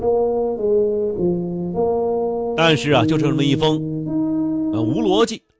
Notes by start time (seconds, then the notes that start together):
0.00 A#3
0.57 G#3
1.18 F3
1.74 A#3
2.92 D#3
4.05 D#4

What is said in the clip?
但是啊，就这么一封，啊无逻辑、